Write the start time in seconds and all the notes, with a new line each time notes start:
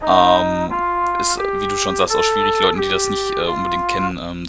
0.01 D#4
0.70 F4
1.38 G4
2.09 A4
2.76 G4
3.46 F4